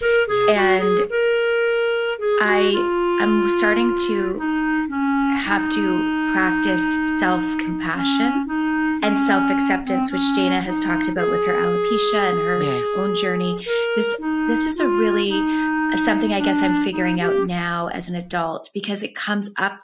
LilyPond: \new Staff \with { instrumentName = "clarinet" } { \time 4/4 \tempo 4 = 110 ais'8 gis'8 fis'8 gis'8 ais'2 | gis'8 fis'8 f'2. | dis'4 cis'4 dis'2~ | dis'2~ dis'8 cis'4 dis'8~ |
dis'8 cis'4. c'8 cis'4 dis'8~ | dis'8 gis'2.~ gis'8~ | gis'4 ais'4 dis'4 f'4 | dis'2 d'4 dis'8 g'8 | }